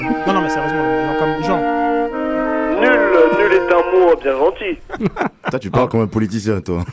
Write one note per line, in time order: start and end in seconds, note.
0.00 1.38 D#4
0.00 0.70 D#4
0.00 2.44 A#4
0.00 1.38 G5
0.71 1.40 D#3
1.40 2.09 A#3
1.40 2.09 D4
1.40 2.09 F5
2.09 2.76 C4
2.09 2.77 D#4
2.09 2.77 D#5
2.44 2.75 A4
2.75 3.11 D4
2.75 4.15 F4
2.75 4.13 A#4
2.75 3.46 D5
3.11 3.46 D#4
3.48 4.18 F4
3.48 4.17 C5